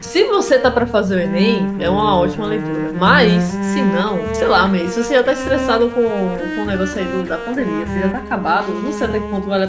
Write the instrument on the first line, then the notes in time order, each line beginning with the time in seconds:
cello
0.01 A#3
1.19 G3
1.77 D3
2.36 D#3
2.93 F3
3.49 G3
4.07 A3
4.67 A#3
5.27 C4
5.81 A#3
6.39 D#4
6.71 D4
6.97 C4
7.28 A#3
7.57 G#3
7.86 G3
8.14 G#3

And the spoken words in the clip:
Se você tá pra fazer o Enem, é uma ótima leitura. Mas, se não, sei lá, man, se você já tá estressado com, com o negócio aí do, da pandemia, você já tá acabado, não sei até que ponto vale a